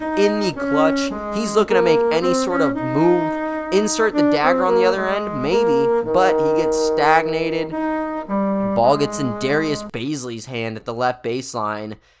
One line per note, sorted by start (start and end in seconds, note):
0.00 0.52 D#4
0.55 1.10 C#4
1.10 1.65 G#3
1.68 2.20 A#3
2.20 2.48 C4
2.49 2.74 C#4
2.74 4.12 D#4
4.12 4.40 D4
4.42 4.66 C4
4.66 4.93 A#3
4.95 5.50 G#3
5.50 6.04 A#3
6.04 7.69 D#3
7.70 8.25 D#4
8.28 8.81 G3
8.81 9.90 G#3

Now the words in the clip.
in the clutch. He's looking to make any sort of move. Insert the dagger on the other end, maybe, but he gets stagnated Ball gets in Darius Bazley's hand at the left baseline,